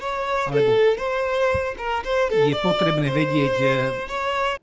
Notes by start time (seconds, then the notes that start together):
0.00 C#5
0.52 A4
0.97 C5
1.77 A#4
2.04 C5
2.30 A4
2.52 D5
3.06 C5
4.08 C#5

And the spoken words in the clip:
alebo je potrebné vedieť, e,